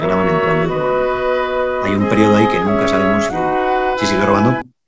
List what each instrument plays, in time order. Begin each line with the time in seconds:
0.00 bassoon A#3, clarinet F#4, oboe C#5, flute E5
0.66 bassoon B3, oboe B4, flute D#5
1.96 bassoon C4, clarinet G#4, oboe D#5, flute G#5
2.63 bassoon C#4, oboe C#5, flute E5
3.29 bassoon D#4, clarinet F#4, oboe B4, flute F#5
3.96 bassoon E4, clarinet E4, flute G#5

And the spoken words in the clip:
graban entrando y robando. Hay un periodo ahí que nunca sabemos si, si sigue robando,